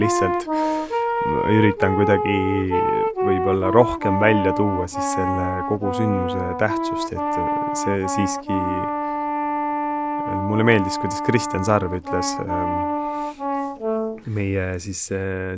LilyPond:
\new Staff \with { instrumentName = "saxophone" } { \time 4/4 \tempo 4 = 135 f'4 dis'4 ais'2 | gis'2 a'4 fis'4 | e'4 d'2 cis'4~ | cis'4 b2 e'4 |
d'2 cis'4 d'4~ | d'1~ | d'2. cis'4 | d'2 cis'4 a4 | }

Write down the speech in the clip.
lihtsalt üritan kuidagi võib-olla rohkem välja tuua siis selle kogu sündmuse tähtsust, et see siiski, mulle meeldis, kuidas Kristjan Sarv ütles ähm, meie siis äh,